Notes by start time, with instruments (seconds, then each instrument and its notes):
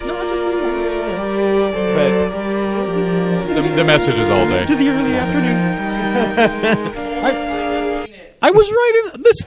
0.00 cello A#3, viola F4, violin A#4 D5
0.58 cello A3
1.15 cello G3, viola G4
1.73 cello F#3, viola A4, violin C5
2.29 cello G3, viola G4, violin A#4
2.86 cello F3
3.44 cello D#3, viola F4, violin F5
4.04 cello D3
4.61 cello D#3, viola D#4, violin G5
5.19 cello F3
5.77 cello G3
6.35 cello G#3
6.94 cello A#3, viola D4, violin F5
7.50 violin G#4